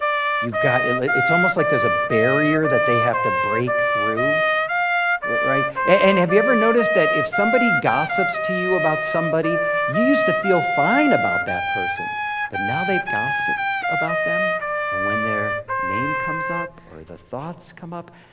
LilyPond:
\new Staff \with { instrumentName = "trumpet" } { \time 4/4 \tempo 4 = 115 d''4 dis''4 f''4 d''4 | dis''4 d''4 c''4 d''4 | dis''4 f''4 d''4 c''4 | d''4 dis''4 f''4 g''8 f''8 |
dis''2 d''4 dis''4 | f''2 g''4 gis''4 | g''4 gis''4 g''8 f''8 dis''4 | d''2 c''2 | }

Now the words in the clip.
You've got, it's almost like there's a barrier that they have to break through, right? And have you ever noticed that if somebody gossips to you about somebody, you used to feel fine about that person, but now they've gossiped about them, and when their name comes up or the thoughts come up,